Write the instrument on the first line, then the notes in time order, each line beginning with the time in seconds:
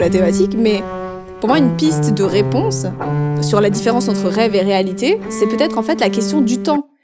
double bass
0.00 G3
0.72 F#3
1.52 E3
1.86 D3
2.26 C3
3.04 D3
3.73 G3
5.24 A3
5.99 G3